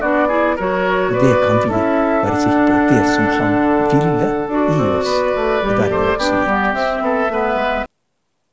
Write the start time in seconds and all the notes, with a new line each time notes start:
0.00 B3 D4 F#4 D5
0.27 E4 G#4
0.55 F#3 F#4 A#4 C#5
1.12 B3 B4 D5
1.67 C#4 E4 A4 E5
2.24 D4 F#5
3.37 D3
4.47 D4 F#4 D5
4.77 C4
5.03 B3 B4
5.35 A3
5.61 G3 G4
5.89 A3 C5
6.16 B3 D4 G4
6.46 G3 B3
6.72 C4 E5
7.00 B3 A4
7.28 A3 B3 B4
7.54 G#3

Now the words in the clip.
Og det kan vi være sikre på. Det som han ville gi oss, er dermed også gitt oss.